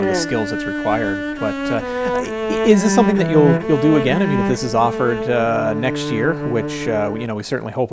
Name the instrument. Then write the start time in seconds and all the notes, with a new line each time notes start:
cello
0.00 D4
1.36 C#4
1.79 B3
2.25 A3
2.70 G3
3.17 E3
3.61 A3
4.08 G3
4.55 A3
5.45 D3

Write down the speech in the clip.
one of the mm-hmm. skills that's required. But uh, is this something that you'll you'll do again? I mean, if this is offered uh, next year, which you know we certainly hope